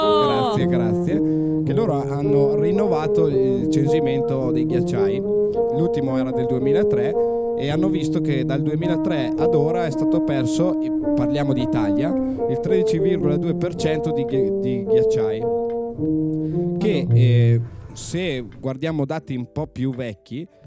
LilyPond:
\new Staff \with { instrumentName = "tuba" } { \time 4/4 \tempo 4 = 109 gis4 f4 dis4 cis4 | gis4 ais8 gis8 g8 dis8 ais4 | dis8 f8 g8 gis8 ais4 c'8 ais8 | gis4 ais4 dis2 |
dis'4 ais4 dis'2 | d'4 dis'8 d'8 c'8 ais8 a8 g8 | f4 ais4 g4 a4 | ais4 dis4 f4 ais,4 | }